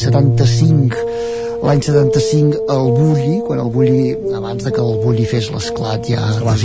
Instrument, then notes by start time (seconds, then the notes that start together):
tuba
0.00 A#2
0.91 A#3
1.87 A3
2.81 A#3
3.75 A3
4.21 G3
4.68 A3
5.62 A#3